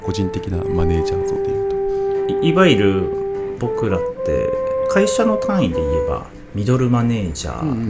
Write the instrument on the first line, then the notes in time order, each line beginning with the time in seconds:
horn
0.00 A4
0.50 G4
3.63 A4
3.89 B4
4.15 C5
5.70 B4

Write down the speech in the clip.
個人的なマネージャー像でいうと。いいわゆる僕らって会社の単位で言えばミドルマネージャーうんうん。